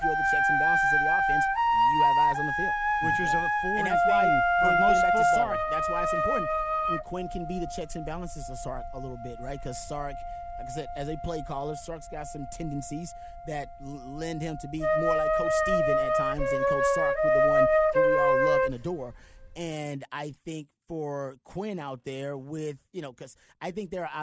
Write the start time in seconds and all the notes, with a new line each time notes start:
0.00 G5
1.55 A#5
2.33 G#5
3.89 F5
5.46 D#5
6.99 F5
14.79 D#5
16.37 C#5
17.15 D#5
17.94 C5